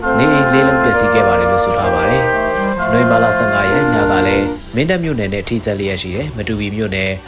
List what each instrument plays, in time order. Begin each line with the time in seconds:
0.00 bassoon A3, clarinet C4, oboe F4, flute C5
0.91 bassoon A#3, clarinet A#3, flute D5
1.80 bassoon D#3, oboe G4, flute C5
2.30 clarinet A3
2.54 clarinet G3
2.74 bassoon F3, clarinet A3, oboe F4
3.64 bassoon A#2, clarinet D4, flute A#4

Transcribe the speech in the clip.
နေအိမ်လေးလုံးပျက်စီးခဲ့ပါတယ်လို့ဆိုထားပါတယ်။ နိုဝင်ဘာလ15ရက်ညကလည်းမင်းတပ်မြို့နယ်နဲ့ထိစပ်လျက်ရှိတဲ့မတူပီမြို့နယ်